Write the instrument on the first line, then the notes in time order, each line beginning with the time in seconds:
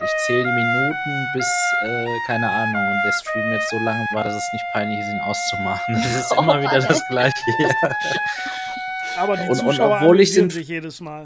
trumpet
0.00 D#5
0.44 F5
0.90 F#5
1.38 F5
1.84 F#5
2.05 A#5
2.29 G#5
2.73 F5
3.26 D#5
3.68 G#5
4.16 F5
6.96 F#5
7.18 G#5
7.41 A5
7.88 G#5
8.35 F#5